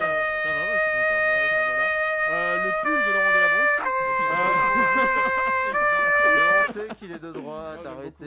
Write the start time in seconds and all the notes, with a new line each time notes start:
0.00 D#5
2.84 D5
3.84 C5
5.73 D5